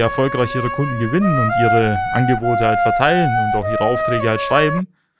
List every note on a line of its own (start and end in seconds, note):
0.01 1.21 C#5
1.21 1.49 D#5
1.49 1.79 F5
1.79 2.39 F#5
2.41 3.00 F5
3.00 3.60 F#5
3.61 4.19 D#5
4.19 4.79 C#5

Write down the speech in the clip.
erfolgreich ihre Kunden gewinnen und ihre Angebote halt verteilen und auch ihre Aufträge halt schreiben,